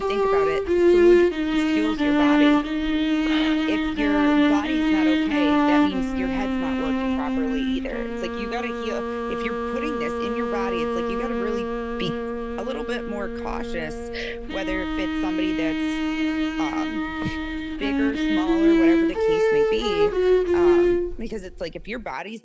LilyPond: \new Staff \with { instrumentName = "viola" } { \time 4/4 \tempo 4 = 91 g'4 f'4 dis'4 d'4 | dis'2 d'4 dis'4 | d'4 c'2. | ais1~ |
ais1~ | ais2 dis'2~ | dis'2. cis'8 dis'8 | e'4 a'4 gis'8 fis'8 f'4 | }